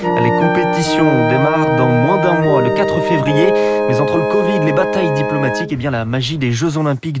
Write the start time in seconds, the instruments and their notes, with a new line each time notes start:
0.00 tuba F3, trombone D4, horn A#4, trumpet A#5
0.40 trumpet G5
0.80 tuba D#3, trombone D#4
2.42 tuba G3, trumpet A#5
3.25 tuba G#3, horn C5, trumpet G#5